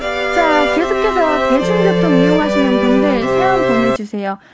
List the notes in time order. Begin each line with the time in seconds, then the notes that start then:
0.00 B3 G4 D5 F5
0.78 C4 C5 E5
1.58 F3 A4 D5
2.39 G3 G4 B4
3.19 C3 C5 E5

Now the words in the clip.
자, 계속해서 대중교통 이용하시는 분들 사연 보내주세요.